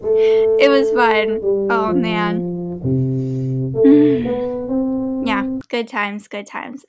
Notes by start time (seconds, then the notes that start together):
0.01 A3
1.41 G3
1.87 F3
2.83 C3
3.74 A3
4.24 B3
4.68 C4